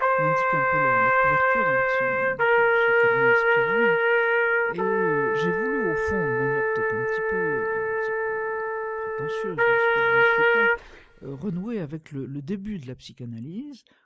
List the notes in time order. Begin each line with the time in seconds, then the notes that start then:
0.00 C5
2.39 A#4
4.77 A4
9.57 A#4